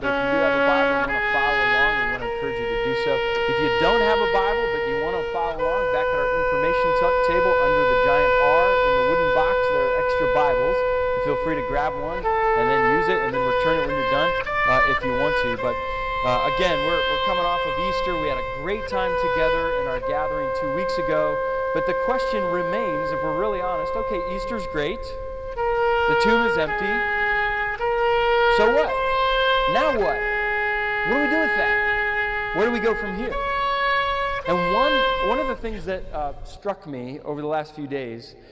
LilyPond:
\new Staff \with { instrumentName = "oboe" } { \time 4/4 \tempo 4 = 54 cis'4 gis'4 ais'2~ | ais'4 b'2.~ | b'2. a'4 | b'8 c''8 d''8 b'8 c''2~ |
c''4 b'4 c''2~ | c''2. ais'4 | gis'4 ais'4 c''4 gis'4~ | gis'2 cis''4 c''4 | }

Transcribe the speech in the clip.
But if you do have a Bible and want to follow along, we want to encourage you to do so. If you don't have a Bible, but you want to follow along, back at our information t- table under the giant R in the wooden box, there are extra Bibles. And feel free to grab one and then use it and then return it when you're done uh, if you want to. But uh, again, we're, we're coming off of Easter. We had a great time together in our gathering two weeks ago. But the question remains, if we're really honest okay, Easter's great, the tomb is empty. So what? Now what? What do we do with that? Where do we go from here? And one, one of the things that uh, struck me over the last few days